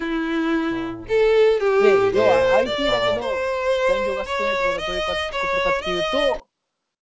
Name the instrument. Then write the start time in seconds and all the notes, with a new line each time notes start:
violin
0.00 E4
1.08 A4
1.59 G4
2.14 C5
2.65 D5
3.21 C5
4.26 C#5
4.78 D#5
5.32 C#5
5.81 D#5